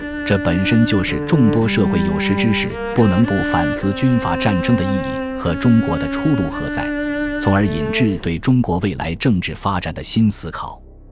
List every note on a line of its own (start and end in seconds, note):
0.00 1.07 D4
1.07 1.62 D3
1.62 2.70 G3
2.70 2.97 A#3
3.00 3.24 C4
3.24 3.78 D4
3.80 5.44 C4
5.45 6.52 C#4
6.52 7.61 D4
7.62 8.16 A3